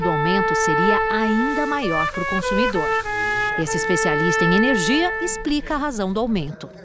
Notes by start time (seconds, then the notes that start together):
0.00 A4
1.81 D5
2.12 C#5
2.42 B4
2.73 A4
3.03 G#4
3.66 A4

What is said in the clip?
do aumento seria ainda maior para o consumidor. Esse especialista em energia explica a razão do aumento.